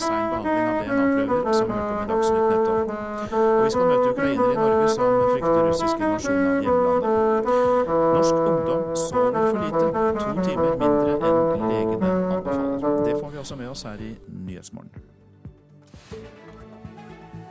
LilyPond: \new Staff \with { instrumentName = "bassoon" } { \time 4/4 \tempo 4 = 145 e'4 dis'4 cis'4 b8 a8 | gis4 a2 gis4 | a4 b4 cis'8 b8 a4 | b4 e4 e'8 dis'8 cis'4 |
b4 a4 b4 e4~ | e2 b8 a8 gis8 e8 | a8 gis8 fis8 e8 d4 e4 | a,4 fis4 cis4 d4 | }